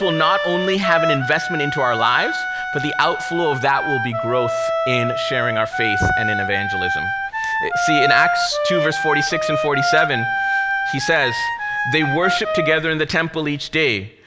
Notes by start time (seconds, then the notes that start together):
0.00 D5
0.82 E5
1.19 F#5
3.69 G5
4.11 E5
5.71 F#5
6.50 G5
7.31 A5
7.69 F5
8.51 D5
8.90 G5
9.30 D#5
9.71 F5
10.09 G5
10.98 G#5
11.20 A#5
11.57 G#5
11.99 G5
12.20 F5
12.41 D#5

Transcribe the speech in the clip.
will not only have an investment into our lives, but the outflow of that will be growth in sharing our faith and in evangelism. Eh, see, in Acts 2, verse 46 and 47, he says, They worshiped together in the temple each day,